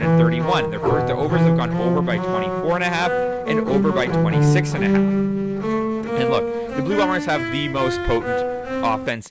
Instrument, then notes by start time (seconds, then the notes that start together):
double bass
0.00 E3
0.41 D#3
0.88 B2
1.30 E3
1.73 F3
2.15 F#3
3.02 B3
3.45 A3
3.68 G3
3.87 F#3
4.10 E3
4.31 D3
4.75 G3
5.62 A3
6.05 A#3
6.69 C4
6.89 D4
7.31 E4
7.78 F4
8.21 B3
8.64 C4